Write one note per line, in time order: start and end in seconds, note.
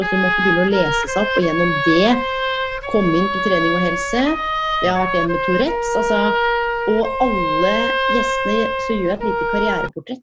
0.01 0.71 G#4
0.71 1.06 A#4
1.07 1.41 C5
1.41 2.10 C#5
2.10 2.81 C5
2.82 4.23 C#5
4.25 4.93 D#5
4.93 5.28 C#5
5.28 5.63 C5
5.66 7.03 A#4
7.03 9.15 C5
9.20 9.89 A#4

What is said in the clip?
og Så hun måtte begynne å lese seg opp, og gjennom det komme inn på trening og helse. Det har vært en med Tourettes. altså og alle gjestene så gjør jeg et lite karriereportrett,